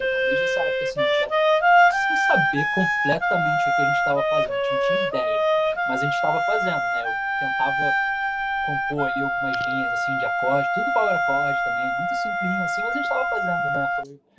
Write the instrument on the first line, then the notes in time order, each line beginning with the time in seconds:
clarinet
0.00 C5
0.96 D5
1.29 D#5
1.61 F5
1.91 G5
2.54 G#5
3.20 F5
4.15 D#5
4.48 C#5
5.11 D#5
5.75 F5
7.03 G5
8.96 F5